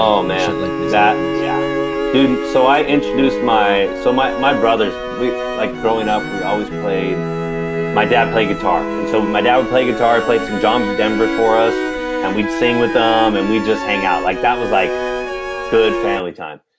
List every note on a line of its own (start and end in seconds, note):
0.00 1.93 C#3
0.00 2.87 E4
0.00 3.81 G#4
0.00 2.87 C#5
1.94 2.86 C#4
2.86 3.81 G#3
2.86 3.82 D#4
2.86 3.82 B4
3.82 4.77 A#3
3.82 4.79 C#4
3.82 6.68 F#4
3.82 4.77 C#5
4.77 5.72 B3
4.77 8.59 B3
4.77 5.72 D#5
5.72 6.67 D#3
5.72 6.69 F#5
6.68 8.60 E3
6.68 8.58 G#4
6.68 9.53 E5
8.58 9.52 G#3
8.58 10.02 E4
8.58 9.53 B4
9.52 10.48 A3
9.52 10.49 C#5
9.52 12.38 F#5
10.04 10.24 D#4
10.24 10.48 C#4
10.50 10.97 B3
10.50 10.96 D#4
10.50 13.33 B4
10.96 11.45 C#4
10.96 11.42 E4
11.42 11.94 D#4
11.42 11.89 F#4
11.94 12.38 B3
11.94 12.40 D#4
12.38 12.86 E4
12.38 13.80 E4
12.38 13.34 G#5
12.89 13.32 D#4
13.32 14.28 C#4
13.32 14.29 C#5
13.32 14.29 A5
13.80 15.70 F#4
14.31 15.26 B3
14.31 15.26 D#5
14.31 16.20 G#5
15.26 16.20 A#3
15.26 16.20 C#5
15.73 16.20 F4